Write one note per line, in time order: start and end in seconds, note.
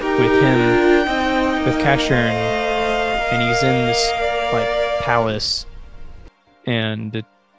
0.00 0.53 D#4
0.00 0.52 G4
0.00 1.06 A#4
0.00 2.11 G5
0.52 1.06 D4
0.52 1.05 F4
1.05 1.57 C4
1.05 2.09 D#4
1.05 4.20 D#5
1.57 2.10 A#3
2.09 3.17 A3
2.09 3.14 C5
2.09 5.26 F5
3.17 5.28 A#3
3.17 5.28 A#4
4.20 5.25 D5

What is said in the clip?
with him, with Casshern, and he's in this like palace, and